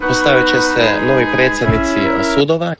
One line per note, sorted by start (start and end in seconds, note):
0.00 0.79 B3
0.00 1.62 D#4
0.00 0.81 F#4
0.00 1.61 B4
0.79 1.58 G#3
0.79 2.02 G#4
1.58 2.39 C#4
1.58 2.41 E4
1.58 2.41 E5
2.04 2.41 A#4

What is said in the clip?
Postavit će se novi predsjednici sudova.